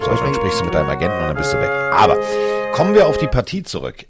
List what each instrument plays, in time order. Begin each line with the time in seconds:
0.00 tuba A#3, trombone F4, horn A#4, trumpet C#5
0.67 tuba F#3, trombone F#4
1.00 horn C5, trumpet D#5
1.34 tuba C#3, trombone G#4, horn C#5, trumpet F5
1.99 tuba G#3, horn C5, trumpet D#5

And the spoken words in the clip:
So, dann sprichst du mit deinem Agenten und dann bist du weg. Aber kommen wir auf die Partie zurück.